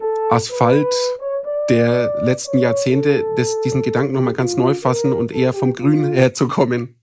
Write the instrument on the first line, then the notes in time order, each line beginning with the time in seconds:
horn
0.00 A4
0.49 B4
1.19 C#5
1.44 D5
2.44 C#5
2.89 A4
4.13 G4
4.37 F4
4.82 A#4
5.31 A4
5.52 G4
5.78 F4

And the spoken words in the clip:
Asphalt der letzten Jahrzehnte, das, diesen Gedanken nochmal ganz neu fassen und eher vom Grün herzukommen,